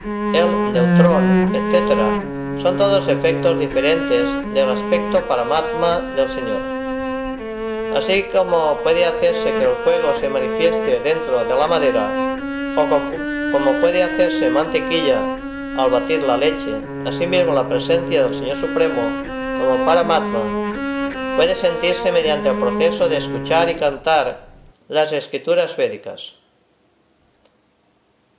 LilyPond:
\new Staff \with { instrumentName = "cello" } { \time 4/4 \tempo 4 = 81 gis4 f8 fis8 gis4 cis4~ | cis4 cis'4 gis4 ais4 | c'2 a4 ais4~ | ais8 a8 ais8. a4 ais4 c'16~ |
c'8. cis'4 d'4 dis'4 c'16~ | c'8. cis'2 cis4~ cis16~ | cis4 cis'4 c'4 gis4 | cis'8 c'8 ais4 gis4 cis4 | }